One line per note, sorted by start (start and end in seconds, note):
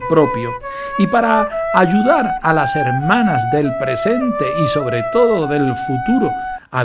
0.00 0.60 B4
0.61 1.19 C#5
1.19 1.49 D5
1.50 1.79 E5
1.79 2.39 F#5
2.42 2.99 G5
2.99 3.59 F#5
3.63 4.20 E5
4.20 4.79 D5
4.79 5.39 E5
5.39 6.58 F#5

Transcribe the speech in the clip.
propio. Y para ayudar a las hermanas del presente y sobre todo del futuro a